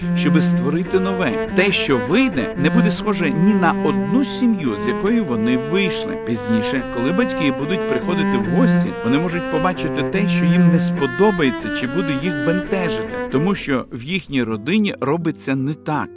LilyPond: \new Staff \with { instrumentName = "cello" } { \time 4/4 \tempo 4 = 142 f2 ais4 a8 g8 | a8 b8 c'8 a8 f4 g4~ | g2. gis4 | a2. b4 |
c'2 a4 g4 | f4 ais4 c'4 c4 | f2 f'4 e'8 d'8 | cis'4 d'4 a4 b8 a8 | }